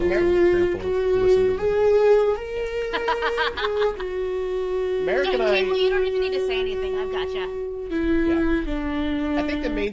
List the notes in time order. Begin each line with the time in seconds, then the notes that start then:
0.00 F4
0.80 F#4
1.58 G#4
2.35 A#4
3.56 G#4
3.96 F#4
7.90 E4
8.66 D4